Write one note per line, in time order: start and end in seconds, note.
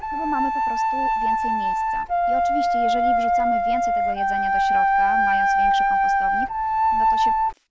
0.00 2.07 A5
2.08 4.14 F5
4.14 6.47 G5
6.48 7.51 A5